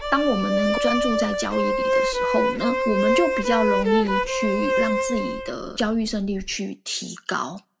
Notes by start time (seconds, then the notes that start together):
0.00 D5
1.51 C5
2.13 B4
2.59 C5
3.43 B4
3.84 A4
4.06 B4
4.26 C5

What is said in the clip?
当我们能够专注在交易里的时候呢，我们就比较容易去让自己的交易胜率去提高。